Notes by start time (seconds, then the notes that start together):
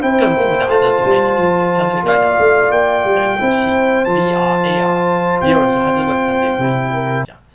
0.00 C4 E4 C5 G5
0.36 A#3
0.68 A3 F4 A5
1.04 G3
1.37 F3
2.03 A#3 D5 F5
2.38 A3
2.70 A#3 G5
3.04 G3
3.38 C4 E4 C5
4.04 F3 F4 A5
5.40 C4 G5
6.58 C3 E4
6.92 A#4